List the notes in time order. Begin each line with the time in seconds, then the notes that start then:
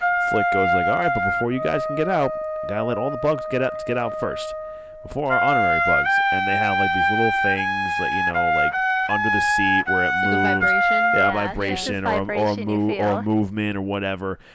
0.00 F5
1.49 D#5
5.28 F5
6.04 G5
7.56 G#5
8.34 F5
8.72 F#5
9.08 G#5
9.85 F#5
10.60 F5